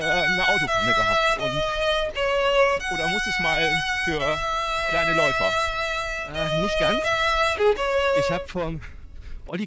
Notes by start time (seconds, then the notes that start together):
0.00 F#5
0.67 E5
1.39 D#5
2.15 C#5
2.79 F#5
4.19 E5
6.34 D#5
7.04 E5
7.57 G#4
7.76 C#5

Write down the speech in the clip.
eine Autopanne gehabt und oder musstest mal für kleine Läufer? Äh, nicht ganz. Ich habe vom Olli